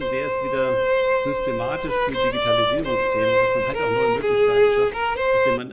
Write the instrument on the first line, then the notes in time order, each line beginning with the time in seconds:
violin
0.00 C5
1.87 B4
2.13 C5
2.32 D5
2.84 C5
3.73 A#4
4.21 G#4
4.93 A#4
5.16 C5